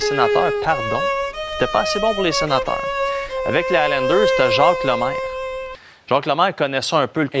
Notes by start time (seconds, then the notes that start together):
0.00 G#4
0.67 C#5
1.33 D#5
2.30 C#5
2.48 C5
2.66 C#5
3.28 C5